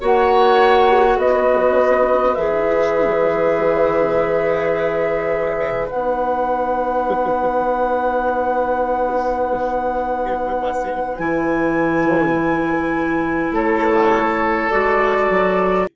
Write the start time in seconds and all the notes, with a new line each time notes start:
0.00 A#3 F#4 C#5 F#5
1.17 B3 B4 D#5
2.34 E3 G#4 E5
5.89 B3 D#4 F#5
11.17 E3 E4 G#5
13.51 A3 A4 C#5
14.70 G#3 F#4 D5
15.29 F#3